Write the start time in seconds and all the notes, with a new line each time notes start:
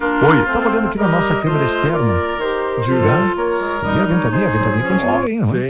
0.00 A#3 D4 F4 A#4
0.45 A3 C4 C5
0.96 G3 G4 A#4 D#5
1.44 A3 F4 C5
1.90 A#3 A#4 D5
2.37 D#3 G4 C5
2.84 F3 F4
2.90 A4
3.35 A#3 A#4 C#5
3.59 G#3
3.82 G3 D#4 D#5
4.08 C#5
4.30 G#3 G#4 C5
4.59 F#3
4.78 F3 C#4 C#5
5.03 C#3 F4